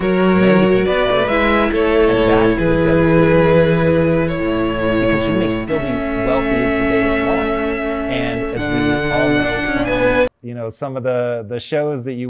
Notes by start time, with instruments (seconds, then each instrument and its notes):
0.00 cello F#3, viola F#4, violin A#4 C#5
0.85 cello B3, violin B4 D5
1.10 cello A3
1.27 cello G#3, viola E4, violin E5
1.71 cello A3, violin A4 C#5
2.13 cello A2
2.58 cello E3, violin G#4 B4
4.27 violin A4 C#5
4.39 cello A2
5.67 cello A3, viola C#4, violin E5
8.55 cello D3, viola D4, violin F#5
9.43 cello D4
9.66 cello C#4
9.84 cello B3, violin B4 G#5